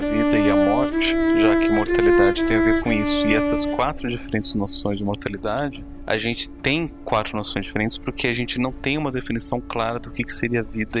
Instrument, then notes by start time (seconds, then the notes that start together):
viola
0.00 D4
0.91 E4
1.87 F4
2.36 E4
2.85 D4
3.80 C#4